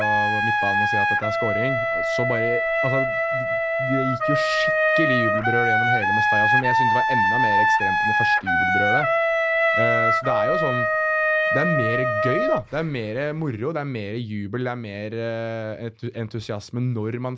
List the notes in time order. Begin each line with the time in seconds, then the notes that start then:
0.00 G#5
1.22 E5
4.20 D#5
5.43 F#5
6.01 G#5
6.63 A5
7.79 G#5
8.45 F#5
9.02 E5
10.24 D#5